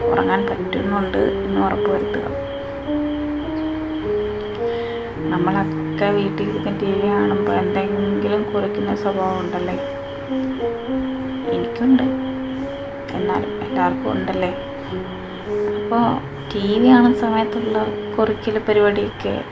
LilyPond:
\new Staff \with { instrumentName = "tuba" } { \time 4/4 \tempo 4 = 105 ais4 fis4 g4 gis4 | cis'4 d'4 dis'4 gis4 | ais4 dis2. | gis1~ |
gis4 cis'4 c'8 ais8 c'4 | ais4 c'4 cis'4 gis4 | c'4 cis'4 fis4 gis4 | cis4 gis2. | }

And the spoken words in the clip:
ഉറങ്ങാൻ പറ്റുന്നുണ്ട് എന്ന് ഉറപ്പ് വരുത്തുക നമ്മളൊക്കെ വീട്ടിൽ ഇരുന്ന് ടി വി കാണുമ്പോൾ എന്തെങ്കിലും കുറിക്കുന്ന സ്വഭാവം ഉണ്ടല്ലേ? എനിക്കുണ്ട്. എന്നാലും എല്ലാവർക്കും ഉണ്ടല്ലേ? അപ്പോൾ ടി വി കാണുന്ന സമയത്തുള്ള കുറിക്കൽ പരിപാടിയൊക്കെ